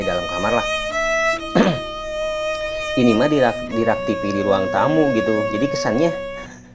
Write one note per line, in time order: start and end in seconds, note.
0.00 0.92 D#5
0.92 1.38 E5
1.38 3.69 D#5
3.70 6.46 C#5